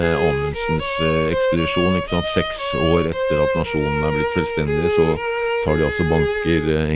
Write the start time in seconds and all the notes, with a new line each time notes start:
0.00 G#4
0.53 A#4
0.79 C#5
1.30 C5
1.56 C#5
2.07 D#5
2.57 C#5
3.12 C5
3.63 A#4
4.66 G#4
5.15 A#4
5.67 G#4